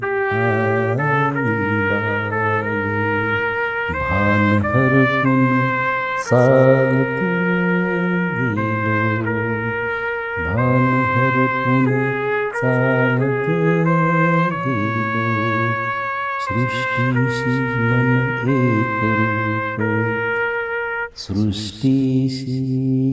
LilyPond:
\new Staff \with { instrumentName = "trumpet" } { \time 4/4 \tempo 4 = 91 g'4. a'8 ais'4. a'8 | ais'2 c''4 d''4 | c''4. ais'2~ ais'8~ | ais'4 c''4 ais'2 |
c''2 gis'4 ais'4 | gis'4 c''4 cis''2~ | cis''4 c''4 ais'2 | c''2 ais'2 | }